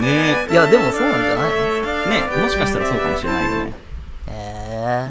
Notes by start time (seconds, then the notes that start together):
0.00 B3 B4 D5 G#5
0.46 C#4 A4 E5 A5
0.92 D4 D5 F5
1.36 A3 C#5 E5
1.83 D4 D5 F5
2.07 C4
2.28 B3 G4 G5
2.55 G3
2.77 C4 E5
2.98 B3
3.22 C4 E4 C5 A5
3.46 A3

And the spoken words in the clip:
ねいや、でもそうなんじゃないの？え、ねえもしかしたらそうかもしれないよね。へえ。